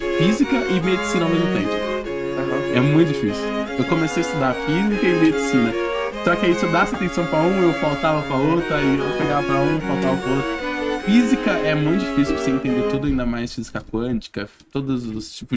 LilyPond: <<
  \new Staff \with { instrumentName = "violin" } { \time 4/4 \tempo 4 = 147 cis''4 fis''4 f''4 dis''4~ | dis''4 cis''2. | dis''4 f''2 fis''4 | gis''4 f''4 cis''4 dis''4 |
fis''4 f''2.~ | f''4 fis''4 gis''2 | fis''1~ | fis''4 e''2 dis''4 | }
  \new Staff \with { instrumentName = "violin" } { \time 4/4 gis'4 ais'8 c''8 cis''2 | c''4 gis'2.~ | gis'2. ais'4 | gis'2 ais'4 c''4~ |
c''4 cis''2.~ | cis''8 b'8 ais'4 dis''4 cis''8 b'8 | ais'4 cis''4 b'8 a'8 gis'4~ | gis'2 g'4 gis'4 | }
  \new Staff \with { instrumentName = "viola" } { \time 4/4 f'4 fis'4 gis'4 ais'4 | gis'8 fis'8 f'2. | c'4 cis'2. | dis'4 cis'8 dis'8 f'8 g'8 gis'4~ |
gis'1~ | gis'4 fis'2 f'4 | cis'4 fis'8 e'8 d'4 dis'4~ | dis'4 cis'4 ais4 c'4 | }
  \new Staff \with { instrumentName = "cello" } { \time 4/4 cis'8 c'8 ais4 gis4 fis4 | gis4 cis2. | gis4 cis'4 b4 ais4 | c'4 cis'4 ais4 gis4~ |
gis4 cis'2. | cis4 dis'8 cis'8 b4 cis'4 | fis4 ais4 b4 c'4~ | c'4 cis'2 gis4 | }
>>